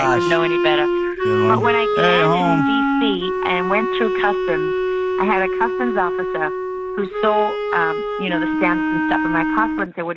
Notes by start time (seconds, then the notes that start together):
0.02 F4
1.16 F#4
1.60 G#4
2.38 C#4
3.18 F#4
7.11 G#4
8.28 D#4